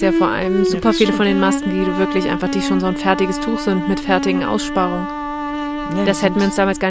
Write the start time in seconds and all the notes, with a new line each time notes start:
0.00 E4
0.41 F#4
0.82 E4
1.01 D4
1.24 C#4
1.61 D4
2.42 C#4
2.84 D4
4.04 C#4
4.43 D4